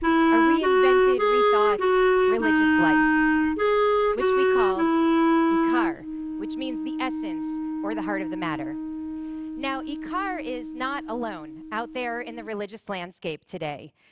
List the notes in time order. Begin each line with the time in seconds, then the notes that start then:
0.01 E4
0.60 F#4
1.17 G#4
1.78 F#4
2.39 D#4
3.56 G#4
4.18 F#4
4.75 E4
5.93 D#4